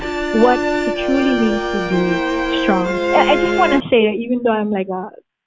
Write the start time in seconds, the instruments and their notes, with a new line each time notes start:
0.00 cello D4, viola F4, violin D5 A5
0.95 cello A#3, violin G5
1.91 viola E4, violin C5
2.84 cello G#3, viola F4, violin F5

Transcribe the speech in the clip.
what it truly means to be strong. And I just want to say, even though I'm like a